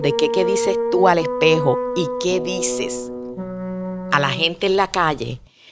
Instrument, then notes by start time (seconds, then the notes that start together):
bassoon
0.00 A#3
1.16 B3
2.26 B2
3.35 F#3